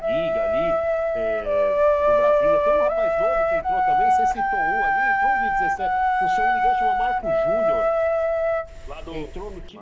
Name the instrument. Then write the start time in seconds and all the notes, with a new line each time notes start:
flute
0.00 E5
1.44 D5
2.88 E5
3.61 F#5
4.35 G5
5.77 F#5
7.22 E5